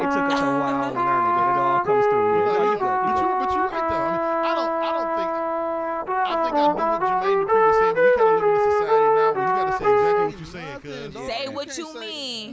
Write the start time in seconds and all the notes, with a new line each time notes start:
0.00 C#4
0.95 F4
1.85 G#4
2.79 F#4
3.72 E4
6.06 F#4
6.29 E4
6.51 D4
6.77 E4
7.00 F#4
7.23 G4
7.47 A4
7.95 B4
8.18 A4
8.41 G#4
8.87 A4
9.34 F#4
9.83 G#4